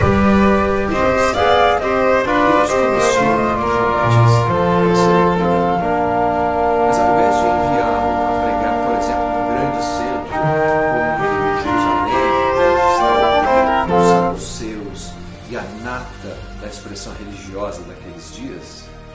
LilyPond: <<
  \new Staff \with { instrumentName = "flute" } { \time 4/4 \tempo 4 = 134 d''2 dis''4 f''4 | dis''4 d''4 dis''4 f''8 dis''8 | d''2 c''2 | f''1~ |
f''1~ | f''2. g''4~ | g''2 ais''2 | a''4 g''2 f''4 | }
  \new Staff \with { instrumentName = "violin" } { \time 4/4 b'2 c''4 d''4 | c''4 b'4 c''2 | ais'2 a'2~ | a'4 ais'2.~ |
ais'1~ | ais'1~ | ais'2. c''4~ | c''4 d''4 c''8 ais'8 a'4 | }
  \new Staff \with { instrumentName = "trombone" } { \time 4/4 g'2. gis'4 | g'4 f'4 g'4 f'4~ | f'1 | c'4 d'2.~ |
d'1~ | d'2. dis'4~ | dis'4 g'4 f'4 g'4~ | g'8 f'4 e'16 d'16 e'4 c'4 | }
  \new Staff \with { instrumentName = "double bass" } { \time 4/4 g2 c'4 b4 | c'4 d'4 c'8 ais8 a4 | ais4 ais,4 f2~ | f4 ais2.~ |
ais1~ | ais2. dis'16 dis8.~ | dis4 dis'4 d'4 e'4 | f'4 ais4 c'4 f4 | }
>>